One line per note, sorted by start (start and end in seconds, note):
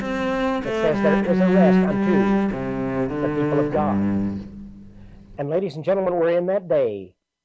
0.00 0.62 C4
0.64 0.93 A3
0.93 1.23 G3
1.26 1.88 F#3
1.88 2.50 G3
2.52 3.09 C3
3.09 3.71 D3
3.75 4.37 G2